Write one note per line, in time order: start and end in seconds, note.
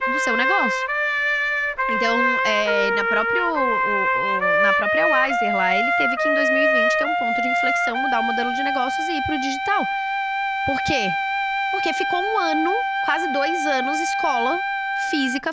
0.00 0.87 C5
0.87 1.75 D5
1.77 2.65 C5
2.66 3.54 A#4
3.55 4.40 C5
4.40 4.82 D5
4.82 5.26 D#5
5.28 6.16 F5
6.16 7.04 D#5
7.04 7.92 F5
7.93 15.43 G5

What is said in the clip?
do seu negócio. Então, é, na, próprio, o, o, na própria Wiser lá, ele teve que em 2020 ter um ponto de inflexão, mudar o modelo de negócios e ir para o digital. Por quê? Porque ficou um ano, quase dois anos, escola física